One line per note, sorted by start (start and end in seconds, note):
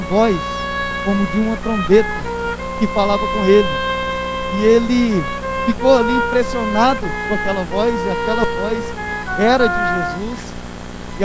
0.00 1.60 C#5
1.62 1.90 D#5
1.90 2.22 G#4
2.24 2.56 A#4
2.58 5.09 C5
5.09 5.41 C#5
5.41 5.73 C5
5.78 6.40 A#4
6.40 7.02 C5
7.02 7.65 G#4
7.70 8.95 A#4
8.95 9.26 G#4
9.26 9.57 F#4
9.57 10.20 F4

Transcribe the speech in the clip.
voz como de uma trombeta que falava com ele. E ele ficou ali impressionado com aquela voz, e aquela voz era de Jesus. E